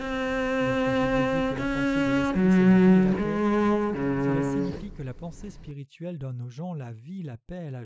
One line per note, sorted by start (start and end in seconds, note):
0.00 1.56 C4
1.58 2.34 C#4
2.34 3.12 F#3
3.18 3.93 G#3
3.93 4.71 C#3